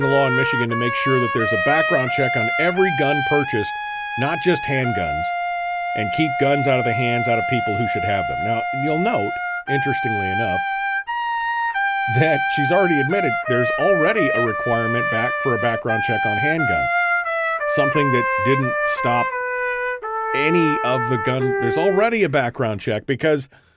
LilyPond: \new Staff \with { instrumentName = "trumpet" } { \time 4/4 \tempo 4 = 87 ais'4 cis''4 dis''4 f''4 | g''4 gis''2 f''4~ | f''1~ | f''2 g''2 |
ais''4 g''2 f''8 dis''8 | d''8 dis''8 d''2 g''4 | f''4 e''8 d''8 c''4 d''8 c''8 | b'4 a'2 g'4 | }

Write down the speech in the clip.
the law in Michigan to make sure that there's a background check on every gun purchased, not just handguns, and keep guns out of the hands out of people who should have them. Now, you'll note, interestingly enough, that she's already admitted there's already a requirement back for a background check on handguns. Something that didn't stop any of the gun. There's already a background check because